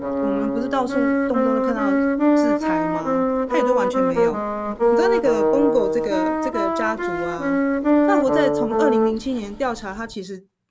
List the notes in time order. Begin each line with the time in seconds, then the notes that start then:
0.00 C#3
0.87 C#4
1.32 C4
1.75 C#4
2.18 D4
2.60 D#4
3.04 C4
3.48 B3
3.92 C4
4.14 A#3
4.31 G#3
4.79 A#3
5.23 D#3
6.09 D#4
6.52 E4
6.97 F4
7.38 C#4
7.82 D4
8.26 D3
8.68 A3